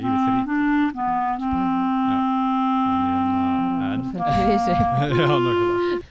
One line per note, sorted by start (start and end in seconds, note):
0.00 0.45 C4
0.45 0.91 D4
0.94 1.38 B3
1.38 4.15 C4
4.15 5.08 A#3
5.08 6.00 F4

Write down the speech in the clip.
yfir þrítugt. Já, spáði því. Já, þannig hérna það en, já, nákvæmlega.